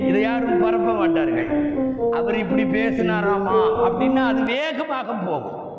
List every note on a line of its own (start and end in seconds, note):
0.00 0.48 C4
0.48 0.97 F4
0.97 1.47 E4
1.48 1.73 D4
1.75 1.98 C4
1.98 2.48 A#3
2.49 2.98 C4
2.98 3.23 F3
3.23 3.48 G3
3.49 3.74 A3
3.75 3.97 A#3
3.97 4.47 C4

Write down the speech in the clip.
இதை யாரும் பரப்ப மாட்டார்கள். அவர் இப்படி பேசினாராமா அப்படின்னா அது வேகமாக போகும்.